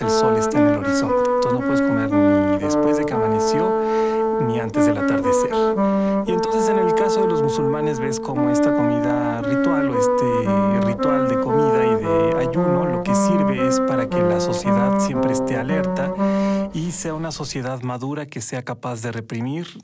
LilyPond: \new Staff \with { instrumentName = "bassoon" } { \time 4/4 \tempo 4 = 115 a4 d'8 cis'8 b4 cis'4 | d'4 d4 a2~ | a4 d'8 cis'8 b8 a8 g4 | a1 |
d'2 cis'4 b4 | g4 c'4 a4 e4 | f4 g4 c'4 f4 | g4 c4 fis4 g4 | }